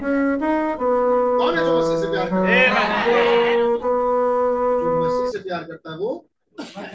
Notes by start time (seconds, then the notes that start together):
0.00 C#4
0.40 D#4
0.78 B3
1.53 E3
2.30 F#3
2.65 G#3
3.02 A#3
3.80 B3